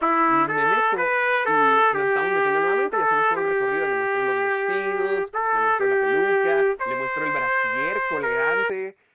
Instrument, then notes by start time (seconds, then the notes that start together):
trumpet
0.01 E4
0.48 A4
0.97 B4
1.45 A4
1.94 G4
2.92 A4
3.36 G4
5.33 A4
5.80 G4
6.79 C5
8.22 A#4